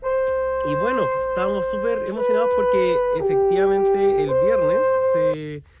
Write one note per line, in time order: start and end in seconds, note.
0.02 2.16 C5
2.16 3.20 B4
3.20 4.27 G4
4.27 5.34 C5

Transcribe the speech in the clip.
y bueno, pues, estábamos súper emocionados porque efectivamente el viernes se